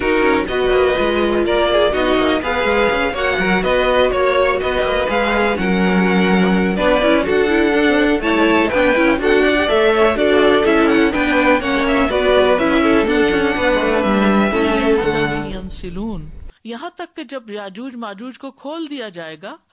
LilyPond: <<
  \new Staff \with { instrumentName = "violin" } { \time 4/4 \tempo 4 = 124 ais'4 dis''2 d''4 | dis''4 f''4. fis''4 dis''8~ | dis''8 cis''4 dis''4 f''4 fis''8~ | fis''2 d''4 fis''4~ |
fis''4 a''4 g''4 fis''4 | e''4 d''4 e''8 fis''8 g''4 | fis''8 e''8 d''4 e''4 fis''4~ | fis''4 e''2 fis''4 | }
  \new Staff \with { instrumentName = "violin" } { \time 4/4 fis'4 b'2 ais'8 gis'8 | fis'4 b'4. cis''8 ais'8 b'8~ | b'8 cis''4 b'2 ais'8~ | ais'2 b'4 a'4~ |
a'4 cis''4 b'4 a'8 d''8~ | d''8 cis''8 a'2 b'4 | cis''4 b'4. a'4. | b'2 a'2 | }
  \new Staff \with { instrumentName = "viola" } { \time 4/4 dis'4 fis'4 f'2 | dis'4 gis'4. fis'4.~ | fis'2~ fis'8 gis'4 cis'8~ | cis'2 d'8 e'8 fis'8 e'8 |
d'4 e'4 d'8 e'8 fis'8. g'16 | a'4 fis'4 e'4 d'4 | cis'4 fis'4 e'4 d'4~ | d'2 cis'4 a4 | }
  \new Staff \with { instrumentName = "cello" } { \time 4/4 dis'8 cis'8 b8 ais8 gis4 ais4 | b8 ais8 b8 gis8 cis'8 ais8 fis8 b8~ | b8 ais4 b8 ais8 gis4 fis8~ | fis2 b8 cis'8 d'4~ |
d'4 a4 b8 cis'8 d'4 | a4 d'4 cis'4 b4 | ais4 b4 cis'4 d'8 cis'8 | b8 a8 g4 a4 d4 | }
>>